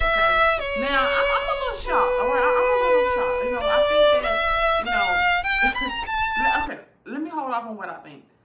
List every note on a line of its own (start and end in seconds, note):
0.00 0.59 E5
0.59 1.80 C#5
1.85 3.60 B4
3.60 4.21 D5
4.22 4.83 E5
4.85 5.43 F5
5.43 5.74 G5
5.74 5.89 B5
5.89 6.04 A#5
6.06 6.67 A5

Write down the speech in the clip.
Okay, now I'm, I'm a little shocked. All right, I'm a little shocked. You know, I think that you know. okay, let me hold off on what I think.